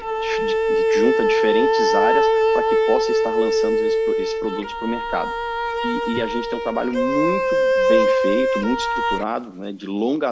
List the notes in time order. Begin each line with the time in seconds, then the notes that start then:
0.00 A4
4.63 A#4
6.93 C5
8.63 A#4